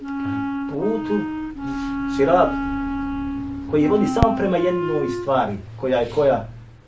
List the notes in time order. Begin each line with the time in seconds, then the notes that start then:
0.00 C#4
0.77 D#4
1.55 C#4
3.77 C4
4.52 F4